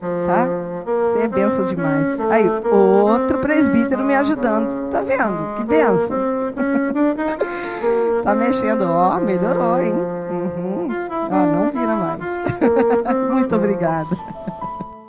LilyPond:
\new Staff \with { instrumentName = "bassoon" } { \time 4/4 \tempo 4 = 138 f2 ais4 c'4 | cis'4 a4 ais4 c'4 | cis'4 gis4 cis2 | gis4 ais4 c'4 cis'4 |
d'8 dis'8 f'4 ais4 c'4~ | c'4 f2.~ | f4 f'8 e'8 d'4 e'4 | f'4 ais4 c'4 f4 | }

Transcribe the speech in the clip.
tá? Você é benção demais. Aí, outro presbítero me ajudando. Tá vendo? Que benção. tá mexendo. Ó, melhorou, hein? Uhum. Ah, não vira mais. Muito obrigada.